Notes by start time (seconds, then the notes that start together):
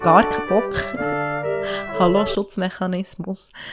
0.00 D4 F#4 A4 D5
0.47 G3 G4 B4
0.71 C#5 E5
0.95 D3 A4 D5 F5
1.42 G3 A#4 E5
1.66 G4
1.88 A3 E4 C#5
2.15 A4
2.26 G4